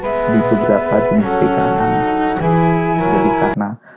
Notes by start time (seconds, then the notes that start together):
0.00 G#3 B3 B4 E5
1.20 F#3 C#4 A4 F#5
1.78 D#4
2.38 E3 E4 G#4 G#5
2.96 F#3 A#4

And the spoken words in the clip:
di beberapa jenis perikanan. Jadi karena